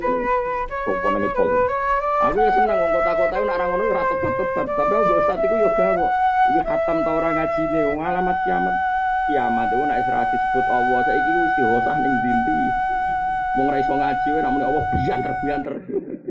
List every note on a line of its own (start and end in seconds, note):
0.00 0.67 B4
0.69 1.35 C#5
1.35 1.68 B4
1.68 2.00 C#5
2.00 2.33 D5
2.35 2.66 F#5
2.66 3.32 E5
3.33 4.66 C5
4.66 5.33 D5
5.35 5.96 E5
5.96 6.62 F#5
6.64 7.97 E5
8.02 15.65 F#5